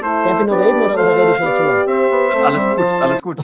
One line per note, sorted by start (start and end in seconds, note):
0.00 0.46 A3
0.00 0.47 E4
0.00 0.47 A4
0.00 0.48 C5
0.47 0.91 B3
0.47 0.93 D4
0.47 0.92 G4
0.47 0.96 D5
0.91 1.37 A3
0.91 1.39 A4
0.91 1.40 C5
0.91 1.86 F5
1.40 1.86 B3
1.40 2.32 G4
1.40 1.88 D5
1.86 2.09 C4
1.86 3.20 C5
1.86 2.77 E5
2.09 2.32 B3
2.32 2.54 A3
2.32 2.77 C4
2.54 2.75 G3
2.75 3.20 F3
2.75 3.00 F4
2.75 3.20 A5
3.00 3.20 E4